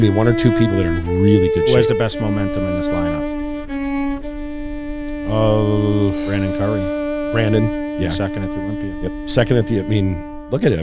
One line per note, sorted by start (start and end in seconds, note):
0.00 1.04 E4
1.05 2.11 A4
2.11 3.67 D4
3.67 4.20 C#4
4.22 10.78 D4